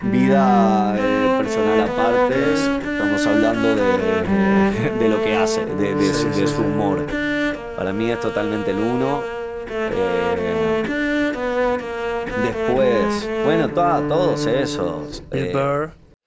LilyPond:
\new Staff \with { instrumentName = "cello" } { \time 4/4 \tempo 4 = 127 g2 c'4 a4 | b4 cis'4 d'4. cis'8 | b8 a8 g4 a2 | d2. d'4 |
ais1~ | ais8 a8 ais4 a4 d'4 | b4 ais4 b8 a8 gis4 | a4 d2. | }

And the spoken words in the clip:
vida eh, personal aparte. No sé. Estamos hablando de, de lo que hace, de, de Sí, su, sí, de su sí. humor. Para mí es totalmente el uno. Eh, después, bueno, todos esos. Bill Eh, Burr.